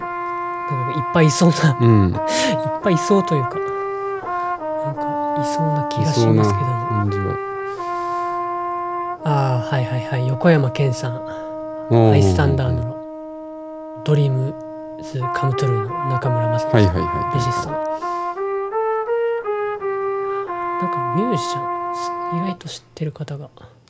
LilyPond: \new Staff \with { instrumentName = "trombone" } { \time 4/4 \tempo 4 = 85 f'2. dis'4 | f'4 g'4 f'8 dis'8 d'4~ | d'4 f'4 g'4 f'4~ | f'4 dis'2.~ |
dis'1~ | dis'4. f'8 g'8 f'8 dis'4 | f'4 dis'8 f'8 g'8 a'8 ais'8 gis'8 | g'4 f'2. | }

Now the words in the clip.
なんかいっぱいいそうなうん。いっぱいいそうというかなんかいそうな気がしますけども。感じは。ああはいはいはい。横山健さん。おー。ハイスタンダードのドリームズカムトゥルーの中村正人さん。はいはいはいはいベストの。なんかミュージシャン意外と知ってる方が、